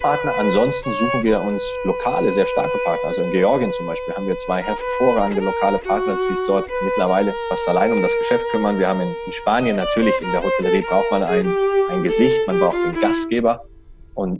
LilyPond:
\new Staff \with { instrumentName = "violin" } { \time 4/4 \tempo 4 = 144 b'2 cis''4 b'4~ | b'1~ | b'2. ais'8 b'8~ | b'8 ais'16 gis'16 ais'4 fis'2 |
b'4 ais'2.~ | ais'2. dis''8 d''8 | c''8 ais'8 c''8 a'8 ais'4 gis'8 g'8~ | g'4 a'4 g'8 f'8 e'4 | }